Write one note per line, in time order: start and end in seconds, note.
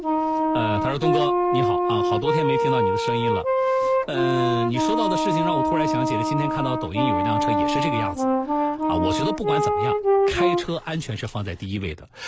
0.00 0.94 D#4
0.97 2.22 F4
2.22 3.43 A#4
3.43 4.05 C5
4.10 4.70 F4
4.70 6.89 D#4
6.91 8.14 D4
8.14 8.45 C4
8.45 8.76 D4
8.76 9.38 D#4
9.40 10.00 G#4
10.00 10.32 G4
10.32 10.63 F4